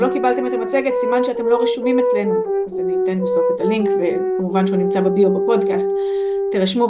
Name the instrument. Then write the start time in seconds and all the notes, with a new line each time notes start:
horn
0.00 F#4
0.87 B4
1.35 A#4
1.80 B4
2.23 A4
2.45 G4
2.71 F#4
3.18 B4
3.58 A4
3.79 G4
4.01 F#4
4.48 G4